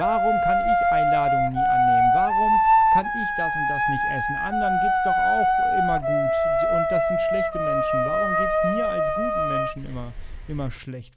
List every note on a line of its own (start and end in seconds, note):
0.00 1.50 F5
1.53 2.26 F#5
2.26 3.01 A5
3.02 4.49 G#5
4.49 5.99 F#5
6.01 7.51 E5
7.51 9.76 D#5